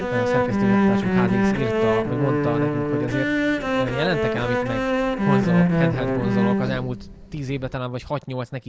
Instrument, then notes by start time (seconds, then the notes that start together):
cello
0.00 B3
0.49 G3
1.04 F#3
1.29 G3
1.56 A3
2.05 D3
3.11 D4
3.61 C4
3.89 A#3
4.10 A3
4.41 B3
4.66 C4
5.17 G3
5.44 F3
5.70 E3
5.93 C3
6.20 G3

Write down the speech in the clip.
szerkesztőtársunk HZX írta, vagy mondta nekünk, hogy azért jelentek ám itt meg konzolok, handheld konzolok az elmúlt 10 évben talán, vagy 6-8, neki